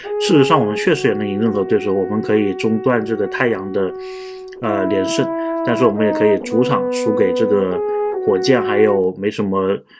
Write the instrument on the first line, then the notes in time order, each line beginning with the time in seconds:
horn
0.03 G#4
0.89 F#4
4.62 E4
5.95 D#4
6.41 B3
7.70 G#4
8.13 F#4